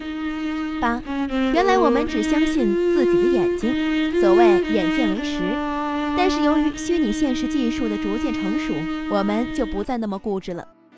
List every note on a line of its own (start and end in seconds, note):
0.00 1.02 D#4
1.06 1.29 C#4
1.29 1.55 C4
1.55 2.06 A#3
2.07 2.57 D#4
2.57 3.60 F4
3.62 4.12 D#4
4.12 4.62 F4
4.62 5.14 D#4
5.17 6.72 D4
6.73 9.83 D#4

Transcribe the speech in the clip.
八。原来我们只相信自己的眼睛，所谓眼见为实。但是由于虚拟现实技术的逐渐成熟，我们就不再那么固执了。